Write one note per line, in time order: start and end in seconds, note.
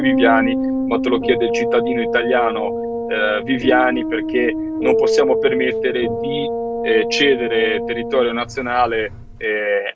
0.00 1.20 C4
1.21 3.61 A#3
3.63 4.80 D#4
4.80 6.00 A3
6.01 8.41 A#3